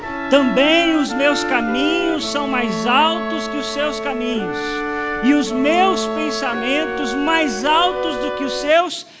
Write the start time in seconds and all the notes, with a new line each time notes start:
0.00 C#4 E4 E5 A5
0.57 G5
1.08 D4 F4 A4 F5
1.64 G4 B4
2.18 A3 A4 C#5 E5
4.36 D4 D5 F#5
5.44 A3 C#5 E5
6.52 A#3 F#4 F#5
7.62 B3 B4 D5